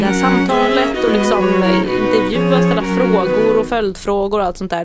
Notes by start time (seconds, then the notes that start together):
0.00 F#3 C#4 A#4 F#5
0.47 G#3 B3 G#4 E5
0.71 A#3 C#4
0.94 B3 D#4 F#4 D#5
1.03 E4
1.17 F#4 B4
1.38 F#3 C#5
1.62 E4 A#4
1.85 B2 D#4 F#4 B4
2.32 F3 C#4 G#4 C#5
2.79 F#3 F#4 A#4
3.22 D#3 B3 B4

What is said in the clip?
det här samtalet och liksom eh, intervjua, ställa frågor och följdfrågor och allt sånt där.